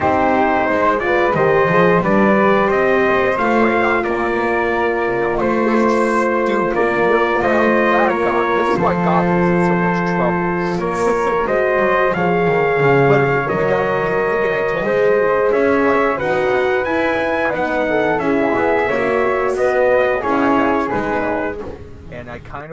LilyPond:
<<
  \new Staff \with { instrumentName = "trumpet" } { \time 4/4 \tempo 4 = 89 c''4. d''8 dis''4 d''4 | dis''4 f''4 d''2 | c''2 d''4 dis''4 | cis''4 c''2. |
cis''4 dis''4 f''2 | dis''2. e''4 | fis''4 gis''4 fis''4 e''4~ | e''4 dis''4 cis''4 b'4 | }
  \new Staff \with { instrumentName = "flute" } { \time 4/4 g'4 c''8 b'8 c''4 b'4 | c''2 ais'2 | c''2 ais'4 c''4 | ais'4 a'2. |
ais'4 c''4 cis''2~ | cis''2 c''4 cis''4 | b'2~ b'8 a'8 gis'4 | cis''4 b'4 gis'2 | }
  \new Staff \with { instrumentName = "horn" } { \time 4/4 dis'4. f'8 g'8 gis'8 d'8 g'8~ | g'4 f'2.~ | f'1~ | f'1~ |
f'4 fis'4 gis'2 | ais'2 gis'2 | fis'4 e'4 dis'4 e'4 | fis'2 e'4 dis'4 | }
  \new Staff \with { instrumentName = "double bass" } { \time 4/4 c'4 gis4 dis8 f8 g4 | c'4 a4 ais2 | a2 ais4 a4 | ais4 f2. |
ais4 gis8 fis8 f8 dis8 cis4 | fis2 gis4 cis'4 | dis'4 e'4 b4 cis'8 b8 | ais4 b4 cis'4 gis4 | }
>>